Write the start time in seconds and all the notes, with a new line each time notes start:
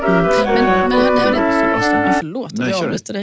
0.00 C#4 G4 A#4 E5
0.22 B3 B4
0.43 A#3 F#4 C#5 F#5
0.66 F#3
0.89 B3 B4 D5
1.31 C#4 E4 A4 E5
1.78 D4 F#5
1.99 C#4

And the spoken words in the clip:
Mm. Men- Eh, men och ni stor- Oh, förlåt Nej, jag avbryter dig.